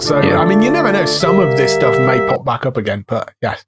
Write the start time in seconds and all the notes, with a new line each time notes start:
0.00 D3 A3 F4 D5
1.19 G3 A#3 G4 E5